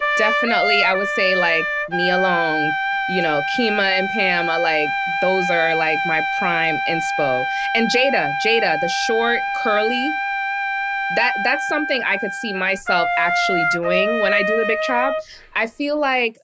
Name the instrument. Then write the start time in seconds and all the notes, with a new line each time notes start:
trumpet
0.00 D5
0.46 F5
0.93 D5
1.90 G5
12.86 F5
13.83 D#5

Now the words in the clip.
definitely, I would say like Nia Long, you know, Kima and Pam are like, those are like my prime inspo. And Jada, Jada, the short, curly, that that's something I could see myself actually doing when I do the big chop. I feel like